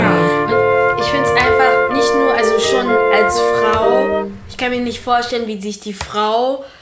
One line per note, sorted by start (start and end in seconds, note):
0.00 0.48 D3
0.00 2.39 F4
0.00 0.49 A4
0.00 0.48 D5
0.48 0.95 A3
0.48 0.94 C5
0.48 0.98 F5
0.94 1.42 A#3
0.94 1.42 A#4
0.94 1.43 D5
1.42 1.90 A3
1.42 1.91 C5
1.42 1.89 F5
1.89 2.39 A#3
1.89 2.86 A#4
1.89 2.61 D5
2.39 2.63 A3
2.39 2.84 G4
2.62 2.86 G3
2.62 2.85 D#5
2.84 3.32 A3
2.84 3.79 F4
2.84 3.33 C5
2.84 3.35 F5
3.32 3.79 A#3
3.32 4.31 A#4
3.32 3.81 D5
3.80 4.29 G3
3.80 4.28 D#4
3.80 4.28 D#5